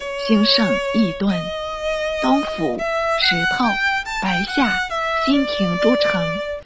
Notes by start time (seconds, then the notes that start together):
0.00 C#5
1.29 D#5
2.78 E5
3.21 F#5
3.62 G5
4.05 A5
4.25 G5
4.47 F#5
4.90 E5
5.32 D5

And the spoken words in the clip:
兴盛易遁，东府、石头、白下、新亭诸城